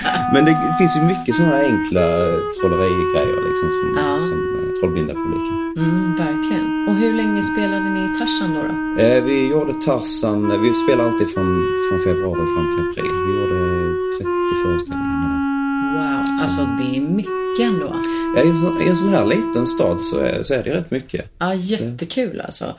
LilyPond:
\new Staff \with { instrumentName = "clarinet" } { \time 4/4 \tempo 4 = 94 b2 dis'4 gis'4 | fis'1 | e'4 dis'2.~ | dis'1~ |
dis'16 e'4. fis'4. f'8.~ | f'16 fis'2 f'4 cis'8.~ | cis'2. fis'4 | e'1 | }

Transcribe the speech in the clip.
men det finns ju mycket sådana enkla trollerigrejer liksom som, som eh, trollbindar publiken. Mm, verkligen. Och hur länge spelade ni i Tarzan då? då? Eh, vi gjorde Tarzan, eh, vi spelar alltid från, från februari fram till april. Vi gjorde 30 föreställningar med den. Wow, alltså det är mycket ändå. Ja, i, en sån, I en sån här liten stad så är, så är det rätt mycket. Ja, jättekul alltså.